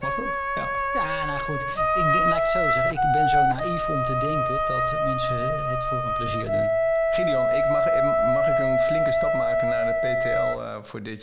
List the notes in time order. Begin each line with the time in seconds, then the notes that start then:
0.01 C#5
1.75 D#5
2.33 E5
2.94 F#5
3.57 D#5
6.45 E5